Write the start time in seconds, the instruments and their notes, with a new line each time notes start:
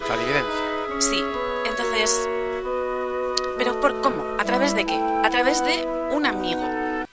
0.00 bassoon E4, clarinet G#4, oboe B4, flute E5
0.46 bassoon D#4
0.88 bassoon C#4, oboe C#5
1.31 bassoon B3
1.77 bassoon A#3, clarinet F#4
2.62 bassoon B3, oboe B4, flute D#5
3.56 bassoon A3
4.41 bassoon G3, clarinet E4, flute E5
4.84 bassoon A3, flute G5
5.29 bassoon B3, flute F#5
5.74 flute E5
6.18 bassoon B2, clarinet D#4, flute F#5
6.60 oboe A4